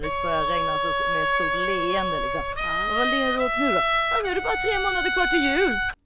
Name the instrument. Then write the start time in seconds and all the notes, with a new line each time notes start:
oboe
0.02 C#5
2.55 D#5
3.38 E5
4.23 F#5